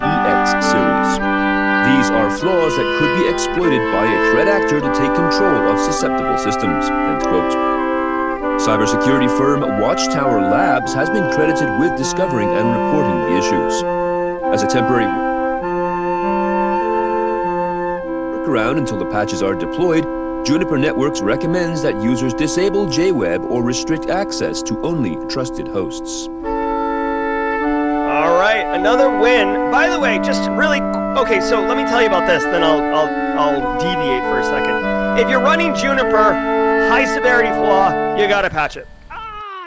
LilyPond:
<<
  \new Staff \with { instrumentName = "flute" } { \time 4/4 \tempo 4 = 50 g'8 a'8 b'4.~ b'16 g'16 c''4 | d''4 e''4 d''8 c''8 d''4 | e''8 f''8 g''4 a''2 | g''4 a''2 g''4~ |
g''1~ | g''2. fis''4~ | fis''4 e''2 fis''4~ | fis''4 e''2 fis''4 | }
  \new Staff \with { instrumentName = "oboe" } { \time 4/4 d'4 g'4 b'4 a'4 | g'1~ | g'4 c''2.~ | c''1~ |
c''1~ | c''2 a'2 | b'2 a'2 | b'2 a'2 | }
  \new Staff \with { instrumentName = "clarinet" } { \time 4/4 b8 c'8 d'4 f'4 e'4 | d'4 c'8 d'8 e'4 d'4 | c'8 d'8 e'4 f'2 | e'4 f'2 e'4~ |
e'1~ | e'2. d'4~ | d'2 cis'4 d'4~ | d'2 cis'4 a4 | }
  \new Staff \with { instrumentName = "bassoon" } { \time 4/4 g2 gis4 a4 | b4 c'2 b4 | c'4 c4 f8 g8 a8 f8 | c'4 f8 g8 a8 f8 c'4~ |
c'1~ | c'2 cis'4 d'4 | b4 g4 a4 d'8 cis'8 | b8 a8 g4 a4 d4 | }
>>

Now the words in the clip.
EX series. These are flaws that could be exploited by a threat actor to take control of susceptible systems, end quote. Cybersecurity firm watchTowr Labs has been credited with discovering and reporting the issues. As a temporary workaround until the patches are deployed, Juniper Networks recommends that users disable JWeb or restrict access to only trusted hosts. All right, another win. By the way, just really okay. So let me tell you about this. Then I'll I'll I'll deviate for a second. If you're running Juniper, high severity flaw, you got to patch it. Ah,